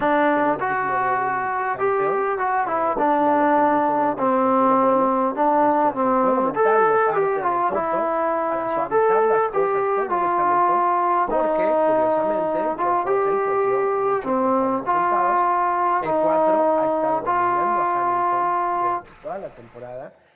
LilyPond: \new Staff \with { instrumentName = "trombone" } { \time 4/4 \tempo 4 = 101 d'4 fis'2 g'4 | fis'8 e'8 d'2 c'4~ | c'4 d'4 c'4 a'4 | g'8 f'8 e'2 a'4 |
g'4 f'2 dis'4~ | dis'4. f'8 g'2 | c'4 f'2 dis'4~ | dis'4 f'2. | }